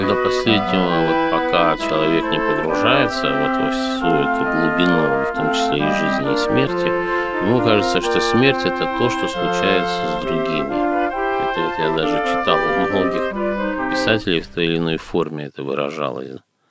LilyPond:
<<
  \new Staff \with { instrumentName = "flute" } { \time 4/4 \tempo 4 = 135 dis''4 e''4 g''4 fis''4 | e''4 c''4 d''4 e''4~ | e''4 f''4 dis''4 d''8 dis''8 | f''4 dis''4 d''4 c''4~ |
c''4 f''4 g''2~ | g''4 f''2 e''4 | f''4 g''4 a''4 f''4 | g''8 f''8 dis''4 d''8 c''4. | }
  \new Staff \with { instrumentName = "oboe" } { \time 4/4 b'1~ | b'4 a'4 g'2~ | g'4 f'2.~ | f'4 g'4 f'8 g'8 a'4~ |
a'4 ais'4 d''4 c''4~ | c''1~ | c''8 b'8 c''2 d''4~ | d''4. c''8 b'4 g'4 | }
  \new Staff \with { instrumentName = "clarinet" } { \time 4/4 fis'4 b4 e'4. dis'8 | e'2 d'4 c'4~ | c'2. ais4 | c'4 ais8 c'8 d'8 dis'8 f'4~ |
f'1 | e'4 a'2 g'4 | f'4 g'4 f'8 g'8 a'4 | g'2 f'8 dis'4. | }
  \new Staff \with { instrumentName = "bassoon" } { \time 4/4 b4 g8 fis8 e4 b4 | gis4 a4 b4 c'4~ | c'4 a2 ais4 | a4 g4 ais4 f4 |
f'8 dis'8 d'8 c'8 ais4 c'4~ | c'4 f2 c'4 | d'4 e'4 f'8 e'8 d'8 c'8 | b4 c'4 g4 c4 | }
>>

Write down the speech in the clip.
но до последнего, вот пока человек не погружается вот во всю эту глубину, в том числе и жизни, и смерти, ему кажется, что смерть это то, что случается с другими. Это вот я даже читал у многих писателей в той или иной форме это выражалось